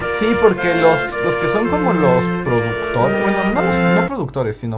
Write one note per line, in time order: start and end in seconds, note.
0.00 0.53 A#3
0.00 2.98 F4
0.00 0.55 A#4
0.00 0.55 D5
0.53 1.08 A3
0.53 1.10 C5
0.53 1.11 F5
1.10 1.65 A#3
1.10 1.62 A#4
1.10 1.63 D5
1.62 2.46 F3
1.62 2.43 A4
1.62 2.44 C5
2.44 2.73 A#3
2.44 3.55 A#4
2.44 2.99 D5
2.73 2.99 A3
2.99 3.53 G3
2.99 3.53 G4
2.99 3.55 D#5
3.54 4.08 F3
3.54 4.08 C4
3.54 4.08 A4
3.54 4.08 F5